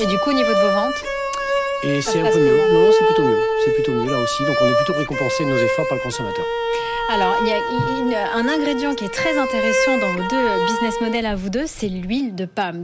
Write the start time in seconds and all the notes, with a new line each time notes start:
0.00 D5
1.04 C#5
2.04 A4
4.05 D5
5.12 C5
6.11 A#4
9.15 C5
10.17 A#4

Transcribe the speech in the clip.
Et du coup, au niveau de vos ventes Et c'est un peu mieux. Non, non, c'est plutôt mieux. C'est plutôt mieux là aussi. Donc on est plutôt récompensé de nos efforts par le consommateur. Alors, il y a une- un ingrédient qui est très intéressant dans vos deux business models à vous deux, c'est l'huile de palme.